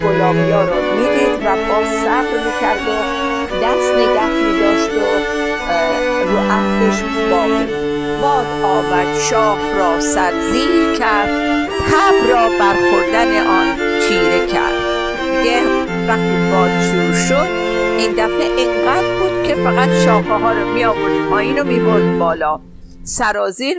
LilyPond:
<<
  \new Staff \with { instrumentName = "violin" } { \time 4/4 \tempo 4 = 86 b'8 cis''8 d''4 e''4 fis''4~ | fis''4 d''4 e''4 fis''4~ | fis''4 e''2 fis''4~ | fis''2~ fis''8. e''4 f''16~ |
f''8. ais''4 a''4 g''4 f''16~ | f''8. g''2 f''4~ f''16~ | f''2 d''2 | c''4 ais'2 a'4 | }
  \new Staff \with { instrumentName = "violin" } { \time 4/4 gis'4 fis'8 gis'8 a'4. b'8 | cis''4 b'4. a'4. | b'2 a'2~ | a'1~ |
a'8. g'4 c''4. ais'8 a'16~ | a'8. d''4 c''8 g'8 a'4~ a'16~ | a'8. c''4~ c''16 ais'2 | a'4 f'4 g'4 f'4 | }
  \new Staff \with { instrumentName = "viola" } { \time 4/4 e'4 d'4 cis'4 d'4 | cis'4 fis'4 e'4 d'4~ | d'2 cis'4 d'4~ | d'2~ d'8. e'4 d'16~ |
d'8. g'4 f'4 e'4 f'16~ | f'4.~ f'16 e'4 c'4~ c'16~ | c'4 f'2.~ | f'8 dis'8 d'4 dis'8 cis'8 c'4 | }
  \new Staff \with { instrumentName = "cello" } { \time 4/4 e4 b4 a4 d'4 | ais4 b4 cis'4 d'4 | b4 g4 a4 d4~ | d4.~ d16 d'4 cis'4 d'16~ |
d'8. e'4 f'4 c'8 cis'8 d'16~ | d'16 c'8 ais4 c'4 f4~ f16~ | f4 a4 ais4 ais,4 | f4 ais,4 dis4 f4 | }
>>